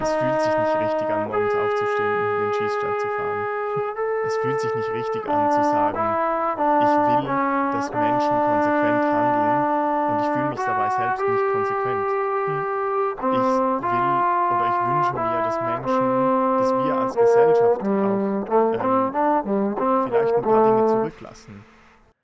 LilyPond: \new Staff \with { instrumentName = "trombone" } { \time 4/4 \tempo 4 = 91 dis'2 gis'2~ | gis'2 a'2 | d'4 e'4 d'4 cis'4 | d'1 |
fis'4 g'2. | c'4 f'2 e'4 | c'2 ais4 g4 | a8 c'8 d'8 g8 c'8 ais8 a4 | }